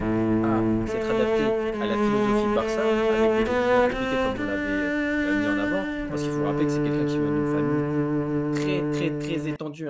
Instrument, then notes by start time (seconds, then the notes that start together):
cello
0.00 A2
0.87 A3
1.73 G#3
2.59 A3
3.46 B3
3.92 C4
4.36 D4
6.09 D3